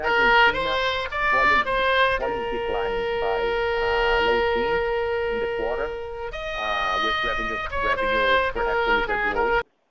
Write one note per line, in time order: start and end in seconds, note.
0.03 0.53 A#4
0.53 1.08 C5
1.11 1.65 D5
1.65 2.20 C5
2.20 6.32 A#4
6.32 7.69 D#5
7.70 7.96 C#5
7.96 8.51 C5
8.55 9.07 A#4
9.07 9.34 G#4
9.34 9.62 A#4